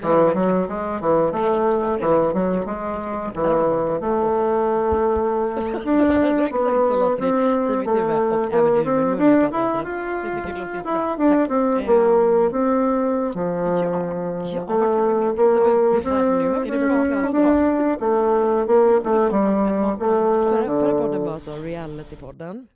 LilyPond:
\new Staff \with { instrumentName = "bassoon" } { \time 4/4 \tempo 4 = 90 e8 fis8 gis8 e8 a4 e8 fis8 | gis4 e4 a2~ | a8. d'4 b4 c'4 a16~ | a8. ais8 c'8 d'8 e'8 f'4~ f'16~ |
f'16 e'8 d'8 c'8 ais4 c'4~ c'16 | f2 a4 ais4 | c'4 cis'4 d'4 a4 | ais8 a8 g4 a4 d4 | }